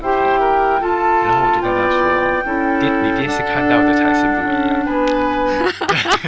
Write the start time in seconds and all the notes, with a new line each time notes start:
0.00 E4 G4 C5 G5
0.40 A#4
0.80 F4 A4 A5
1.61 B3 D5 G5
2.44 C#4 E4 A4
3.22 D4 F#5
4.44 C#4
4.85 B3 B4 G#5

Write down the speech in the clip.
这样，然后我就跟他说，电你电视看到的才是不一样，